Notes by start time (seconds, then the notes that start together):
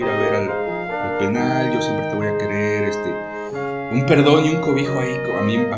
0.00 C4 D#4 G4 D#5
0.22 A#3
0.45 G#3 C5 F5
0.65 F3 G#4
0.88 A#3 D4 A#4
1.33 D#3 D#4 G5
2.20 G#3 G#4 C5
3.51 C#3 C#4 F5
3.94 C#4
4.20 C4
4.40 A#3 A#4
4.63 G#3
4.84 F#3 D#5
5.31 C4
5.53 A#3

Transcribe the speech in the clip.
a ir a ver al, al penal, yo siempre te voy a querer, este, un perdón y un cobijo ahí, a mí, a